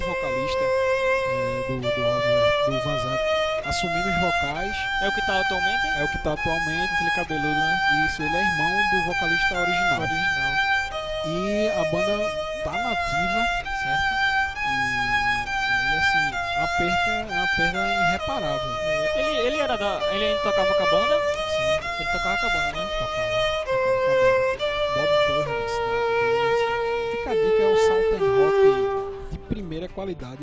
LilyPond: \new Staff \with { instrumentName = "violin" } { \time 4/4 \tempo 4 = 66 c''2 d''4 dis''4 | f''4 g''2 gis''4 | g''4 gis''4 g''8 f''8 g''4 | dis''2 f''4 g''4 |
gis''4 g''4 f''4 g''8 f''8 | dis''2 d''4. dis''8 | f''4 dis''4 c''4 d''4 | ais'2 a'4 g'4 | }